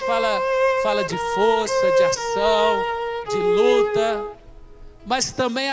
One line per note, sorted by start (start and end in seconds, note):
0.00 1.09 C5
1.10 1.65 A#4
1.67 2.16 C5
2.16 3.24 A#4
3.24 4.33 G#4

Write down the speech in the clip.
fala, fala de força, de ação, de luta, mas também